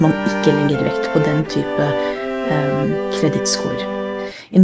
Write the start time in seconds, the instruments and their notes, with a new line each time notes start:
0.00 cello G3, horn D4, violin A#4, clarinet G5
0.71 cello A3, horn C4, violin A4, clarinet F5
1.44 cello B3, horn D4, violin G4, clarinet D5
2.14 cello C4, horn C4, clarinet E5
2.88 cello G3, horn B3, clarinet D5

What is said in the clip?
man ikke legger vekt på den type um, kredittscore. In